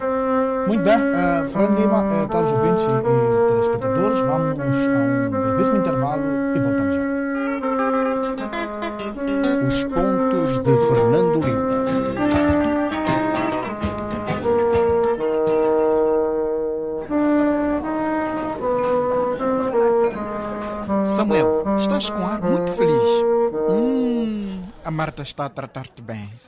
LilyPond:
\new Staff \with { instrumentName = "bassoon" } { \time 4/4 \tempo 4 = 79 c'4 cis'4 g4 a4 | ais4 c'4 cis'4 c'4 | cis'2 c'4 gis4 | cis'4 c'4 ais4 c'4 |
d'4 dis'4 gis4 ais4 | dis2~ dis8 d'4 dis'8~ | dis'8 b4 c'8 ais8 gis4 g8 | dis8 g8 gis8 f8 ais4 dis4 | }